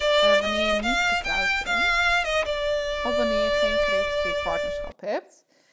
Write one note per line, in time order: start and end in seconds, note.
0.00 0.41 D5
0.41 0.82 D#5
0.82 1.23 F5
1.24 1.64 G5
1.65 2.24 F5
2.24 2.44 D#5
2.45 4.90 D5